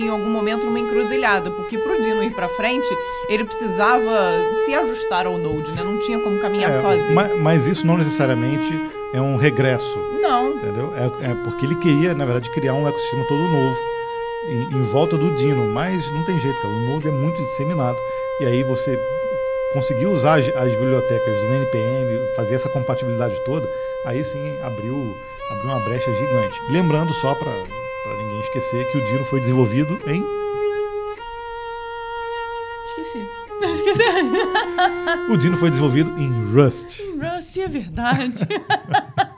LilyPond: \new Staff \with { instrumentName = "violin" } { \time 4/4 \tempo 4 = 52 gis'4. a'8 b'4 a'4~ | a'4 gis'4.~ gis'16 dis'4 gis'16~ | gis'4.~ gis'16 f'4 ais'4~ ais'16~ | ais'8. gis'4 ais'4 c''4~ c''16~ |
c''1~ | c''2 cis''8 c''8 ais'4 | c''2 gis'4 ais'4~ | ais'4 gis'8 fis'8 f'2 | }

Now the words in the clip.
em algum momento numa encruzilhada, porque pro Dino ir pra frente, ele precisava se ajustar ao Node, né? Não tinha como caminhar É, sozinho. ma- Mas, isso não necessariamente é um regresso, Não. entendeu? É, é porque ele queria, na verdade, criar um ecossistema todo novo em, em volta do Dino, mas não tem jeito, cara. O Node é muito disseminado. E aí você conseguir usar as, as, bibliotecas do NPM, fazer essa compatibilidade toda, aí sim abriu, abriu uma brecha gigante. Lembrando só para ninguém esquecer que o Dino foi desenvolvido em. Esqueci. Esqueci. o Dino foi desenvolvido em Rust. Em Rust, é verdade.